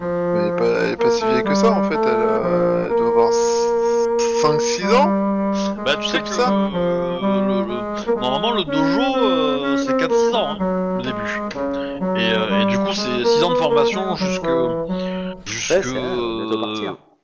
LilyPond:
\new Staff \with { instrumentName = "bassoon" } { \time 4/4 \tempo 4 = 125 f2 ais8 a8 g4 | a4 f4 ais2~ | ais2 g2 | gis4. g8 f4 g4 |
gis8. ais16 gis4 cis'4 c'4 | cis'8 c'8 ais8 gis8 fis4 gis4 | cis4 fis4 g4 gis8 ais8 | b8 ais8 gis8 fis8 e4 fis4 | }